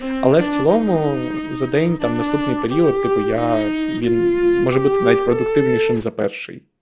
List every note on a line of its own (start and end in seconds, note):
0.00 0.33 C4
0.38 0.67 D4
0.67 2.00 D#4
2.00 2.66 D4
2.69 3.34 G4
3.34 4.01 D#4
4.04 4.69 F4
4.69 5.29 G4
5.29 5.96 A4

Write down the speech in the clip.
Але в цілому за день там наступний період, типу, я він може бути навіть продуктивнішим за перший